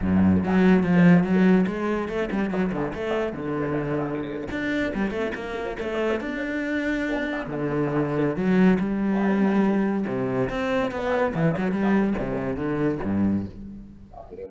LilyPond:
\new Staff \with { instrumentName = "cello" } { \time 4/4 \tempo 4 = 143 fis,4 fis4 f4 fis4 | gis4 a8 g8 fis8 d8 a4 | d2~ d8. d'4 g16~ | g16 a8 ais4 a4 d'4~ d'16~ |
d'4.~ d'16 d2~ d16 | fis4 g2. | c4 c'4 b4 e8 fis8 | g4 c4 d4 g,4 | }